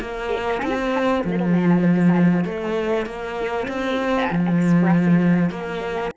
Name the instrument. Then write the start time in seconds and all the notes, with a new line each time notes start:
cello
0.00 A#3
0.62 C4
1.24 F3
2.44 A3
3.06 A#3
3.68 C4
4.30 F3
5.50 A#3